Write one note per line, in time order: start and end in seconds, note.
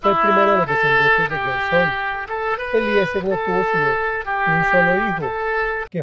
0.02 0.66 E4
0.66 1.29 A4
1.29 2.27 G4
2.28 2.58 A4
2.58 3.23 B4
3.30 4.25 A4
4.25 5.21 G4
5.21 5.86 A4